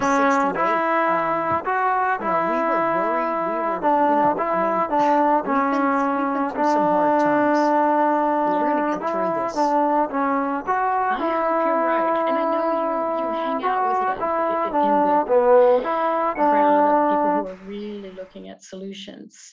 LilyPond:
\new Staff \with { instrumentName = "trombone" } { \time 4/4 \tempo 4 = 110 cis'4 e'2 fis'4 | e'2. d'4 | e'4 d'4 cis'2 | d'1~ |
d'8 e'4 d'4 cis'4 fis'8~ | fis'8 e'2.~ e'8~ | e'4 fis'4 e'4 d'4 | b4 e'4 d'2 | }